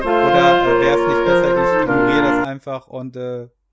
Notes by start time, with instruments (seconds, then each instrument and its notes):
0.00 bassoon A3, clarinet F4, oboe C5, flute F5
0.31 bassoon F3
0.64 bassoon A#3, flute C#5
0.94 oboe A#4
1.24 bassoon F3, flute C5
1.54 oboe A4
1.71 clarinet D#4
1.83 bassoon A#2, clarinet D4, oboe F4, flute A#4